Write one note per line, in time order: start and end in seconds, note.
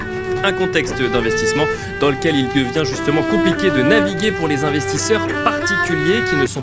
0.00 0.87 F#4
0.92 1.21 G4
1.21 1.75 A4
1.75 2.93 G4
2.95 3.53 E4
3.54 4.08 D4
4.08 4.96 G4
4.98 5.28 E4
5.32 5.61 D4
5.61 5.87 F4
5.87 6.46 F#4